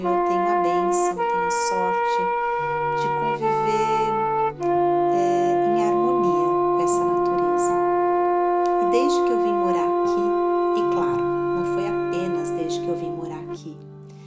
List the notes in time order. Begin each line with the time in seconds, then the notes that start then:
0.01 F4
1.16 A#4
3.39 A4
4.55 F4